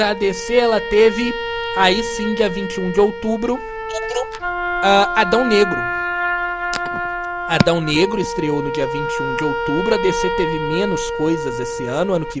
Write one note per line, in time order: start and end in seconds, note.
0.01 3.53 A#4
3.53 4.40 A4
4.40 7.93 F4
7.94 12.35 A#4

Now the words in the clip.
a DC ela teve, aí sim, dia 21 de outubro, uh, Adão Negro. Adão Negro estreou no dia 21 de outubro. A DC teve menos coisas esse ano. Ano que